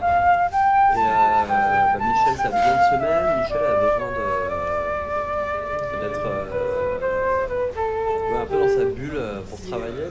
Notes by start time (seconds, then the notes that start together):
0.00 F5
0.51 G5
0.95 A5
1.48 G5
1.98 A5
2.37 G5
2.50 F5
2.99 E5
3.49 D5
3.98 C#5
4.48 D5
6.50 B4
7.00 C5
7.47 B4
7.75 A4
8.48 G4